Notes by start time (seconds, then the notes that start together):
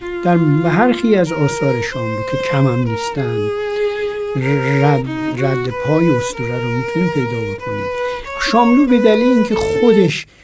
0.01 F4
1.25 A#4
1.91 C5
2.85 A#4
3.16 G#4
4.41 A#4
5.06 D#4
5.37 F#4
5.70 B4
6.32 A#4
7.59 B4
8.24 C#5
8.87 B4
9.49 A4